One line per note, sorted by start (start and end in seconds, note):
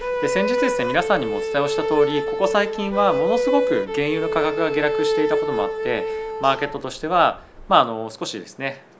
0.00 0.97 B4
0.98 2.91 A4
2.91 3.86 B4
3.86 6.77 A4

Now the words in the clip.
で先日ですね皆さんにもお伝えをした通りここ最近はものすごく原油の価格が下落していたこともあってマーケットとしては、まあ、あの少しですね